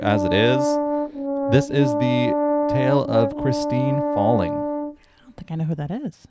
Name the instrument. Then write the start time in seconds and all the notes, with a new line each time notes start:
horn
0.00 D4
1.12 C#4
1.67 D4
3.03 C#4
3.30 D4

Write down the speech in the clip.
as it is. This is the tale of Christine Falling. I don't think I know who that is,